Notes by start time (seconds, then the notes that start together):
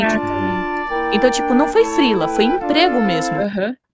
0.00 D4 F4 D5 A5
0.89 A#3 E4 G5
1.33 D4
1.72 A3 E4 C#5 A5
2.19 B4 G5
2.58 D4 F4 A4 F5
3.00 C4 E4